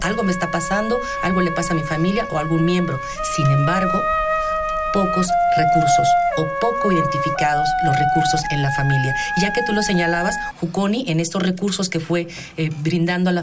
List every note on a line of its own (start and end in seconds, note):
0.02 3.16 C#5
3.16 5.26 D#5
5.26 6.31 F5
6.31 7.35 C#5
7.35 8.41 F#5
8.41 10.51 G#5